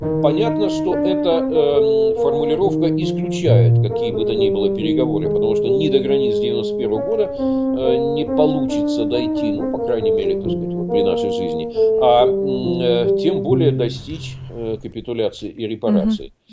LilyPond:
\new Staff \with { instrumentName = "tuba" } { \time 4/4 \tempo 4 = 138 dis4 dis'4 d'4 c'8 ais8 | a4 ais4 dis4 f4 | ais,4 ais8 gis8 g4 dis4 | gis4 g4 gis2 |
cis'4 c'4 ais4 c'4 | d'4 dis'8 d'8 c'8 ais8 a8 g8 | f4 ais2 a4 | g4 f4 g4 c4 | }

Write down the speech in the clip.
понятно, что эта э, формулировка исключает какие бы то ни было переговоры, потому что ни до границ 91 года э, не получится дойти, ну, по крайней мере, так сказать, вот при нашей жизни, а э, тем более достичь капитуляции и репарации.